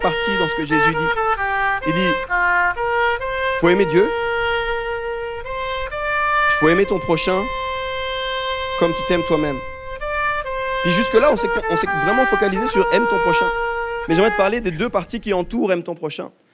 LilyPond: \new Staff \with { instrumentName = "oboe" } { \time 4/4 \tempo 4 = 132 ais'4. a'8 ais'8 a'8 g'4 | c''4 f'4 ais'4 c''4 | ais'1 | c''4 d''2 c''4~ |
c''1~ | c''2 d''4 c''4~ | c''4 ais'8 a'8 g'4. a'8 | ais'2. gis'4 | }